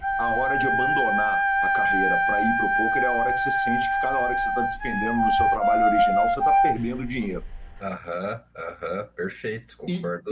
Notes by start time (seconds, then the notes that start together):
0.00 G5
4.79 G#5
5.17 G5
5.57 F5
6.38 G5